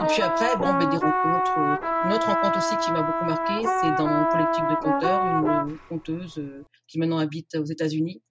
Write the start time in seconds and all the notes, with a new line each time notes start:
0.00 D#4
0.19 E4
0.62 C#4
1.00 F#4
1.81 E4
3.64 F#4
4.04 E4
4.82 C#4
5.02 F#4
5.45 E4